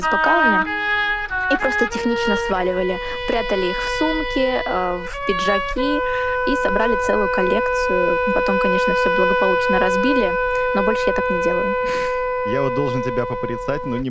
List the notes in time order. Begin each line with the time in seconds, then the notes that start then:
0.01 D#4
0.65 G#4
1.29 F#4
1.58 G#4
1.90 A#4
2.55 B4
5.12 C#5
5.76 B4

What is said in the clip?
с бокалами и просто технично сваливали, прятали их в сумки, э, в пиджаки и собрали целую коллекцию. Потом, конечно, все благополучно разбили, но больше я так не делаю. Я вот должен тебя попорицать, но не